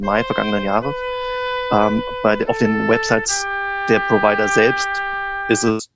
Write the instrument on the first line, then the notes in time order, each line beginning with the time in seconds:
oboe
0.02 C5
0.81 B4
2.46 A4
3.28 G4